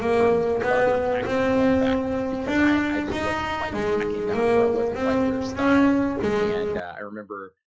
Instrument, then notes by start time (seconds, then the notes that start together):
double bass
0.00 A#3
0.62 B3
1.25 C4
2.46 D4
3.12 D#4
3.73 G#3
4.33 A#3
4.95 C4
5.56 C#4
6.22 G#3